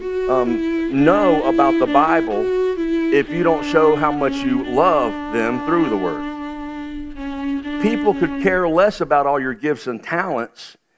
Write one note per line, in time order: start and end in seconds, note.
0.00 0.46 F#4
0.46 0.93 E4
0.98 1.42 D4
1.42 1.86 E4
1.86 2.05 D4
2.05 2.28 E4
2.31 2.76 F#4
2.76 3.22 E4
3.27 4.17 D4
4.17 4.63 C#4
4.63 7.15 D4
7.15 7.62 C#4
7.64 8.10 D4
8.10 8.56 C#4